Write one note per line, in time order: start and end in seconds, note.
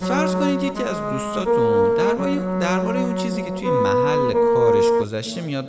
0.00 0.73 F#3
0.74 1.44 G#3
1.44 2.17 A#3
2.17 3.61 F#3
3.61 4.32 B3
4.32 5.04 A#3